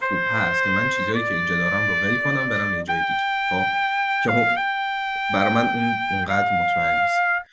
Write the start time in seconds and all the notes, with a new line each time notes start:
0.01 C5
1.13 D5
2.87 G5
4.28 F5
4.56 G5
6.28 F5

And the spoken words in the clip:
خوب هست که من چیزایی که اینجا دارم رو ول کنم برم یه جای دیگه. خب؟ که خب برای من اون اونقدر مطمئن نیست.